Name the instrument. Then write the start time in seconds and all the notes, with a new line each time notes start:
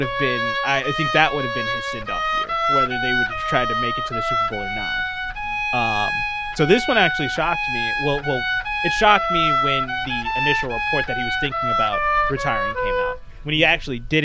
oboe
0.01 C#5
0.82 D#5
1.23 C#5
2.06 D#5
2.48 E5
2.89 F#5
3.29 D#5
4.11 E5
4.51 F#5
5.35 G#5
6.57 F#5
7.40 G#5
8.22 F#5
8.64 G#5
9.06 E5
9.87 F#5
10.09 G#5
10.23 A5
10.69 G#5
11.07 F#5
11.50 E5
11.91 D5
12.35 C#5
12.74 B4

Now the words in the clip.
have been I, I think that would have been his send off year, whether they would have tried to make it to the Super Bowl or not. Um so this one actually shocked me. Well well it shocked me when the initial report that he was thinking about retiring came out. When he actually did